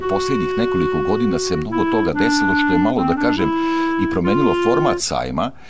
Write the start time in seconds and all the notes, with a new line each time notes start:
0.00 F#4
1.68 E4
2.12 D4
2.94 C4
3.15 D4
3.36 E4
4.21 F4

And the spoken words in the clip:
posljednjih nekoliko godina se mnogo toga desilo, što je malo da kažem i promenilo format sajma.